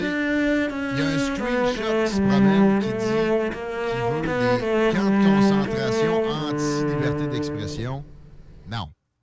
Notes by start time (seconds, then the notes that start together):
0.00 D4
0.70 C#4
1.39 B3
1.76 A3
2.11 G3
2.81 A3
3.53 A#3
4.26 B3
4.60 A3
4.94 G3
5.66 A3
6.35 D3